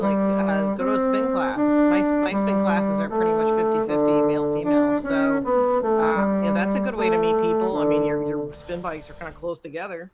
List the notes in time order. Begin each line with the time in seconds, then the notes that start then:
0.00 G3
0.77 C4
1.55 D4
2.31 G3
3.09 A3
3.86 D3
4.63 D4
5.02 C#4
5.44 B3
5.81 A3
6.14 G3
6.97 A3
7.71 D3